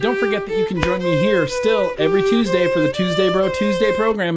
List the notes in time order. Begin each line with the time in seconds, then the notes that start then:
0.00 G4
0.47 A4
0.76 B4
0.99 C5
1.48 B4
1.97 G4
2.45 C5
2.93 D5
3.40 C5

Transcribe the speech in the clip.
Don't forget that you can join me here still every Tuesday for the Tuesday Bro Tuesday program.